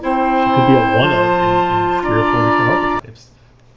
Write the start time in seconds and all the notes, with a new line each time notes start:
0.00 C4 E4 C5 G5
1.00 F3 F4 A5
2.01 D4 D5 A#5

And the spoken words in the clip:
She could be a one of in in three or four different archetypes,